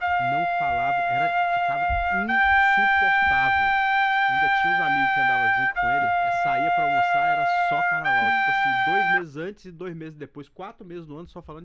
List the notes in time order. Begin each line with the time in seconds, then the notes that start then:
0.00 F5
2.27 G5
5.75 F5
8.03 G5